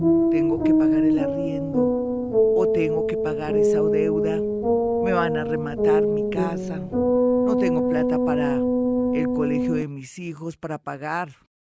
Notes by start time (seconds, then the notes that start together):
0.00 E4
0.60 D#4
1.16 C#4
1.74 B3
2.31 A3
3.47 G#3
4.62 A#3
5.76 G#3
6.34 F#3
6.92 B3